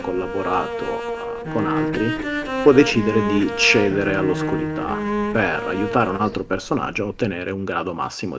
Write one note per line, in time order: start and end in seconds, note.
0.00 1.45 A#3
1.45 1.93 D#3
1.96 2.20 D#4
2.22 2.46 D4
2.46 2.69 C4
2.69 2.93 A#3
2.93 3.42 G#3
3.42 3.90 A#3
3.90 4.87 D#3
4.87 5.35 G#3
5.35 6.32 A#3